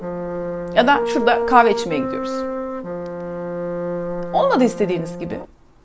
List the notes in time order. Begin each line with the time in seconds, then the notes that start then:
0.00 F3
0.92 A#3
1.87 C4
2.83 F3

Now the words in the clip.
Ya da şurada kahve içmeye gidiyoruz. Olmadı istediğiniz gibi.